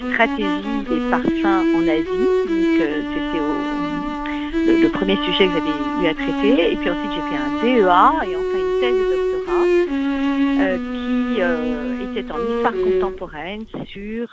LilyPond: \new Staff \with { instrumentName = "viola" } { \time 4/4 \tempo 4 = 146 b8 cis'8 d'8 cis'8 b4 e'4~ | e'4 fis'4 e'4 d'4~ | d'2. e'4 | d'2. cis'4 |
d'1 | fis'2. f'4 | cis'2 b2~ | b2 ais4 fis4 | }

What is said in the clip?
stratégie des parfums en Asie. Donc c'était au, le, premier sujet que j'avais eu à traiter. Et puis ensuite, j'ai fait un DEA et enfin une thèse de doctorat euh, qui euh, était en histoire contemporaine sur